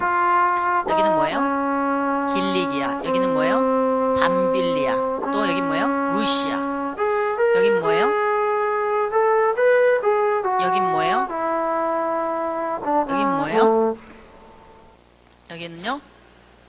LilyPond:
\new Staff \with { instrumentName = "trombone" } { \time 4/4 \tempo 4 = 138 f'2 dis'4 cis'4~ | cis'2. c'4~ | c'1 | cis'1 |
gis'4 ais'4 gis'2~ | gis'4 a'4 b'4 gis'4 | fis'2 e'2~ | e'4. d'8 cis'4 a4 | }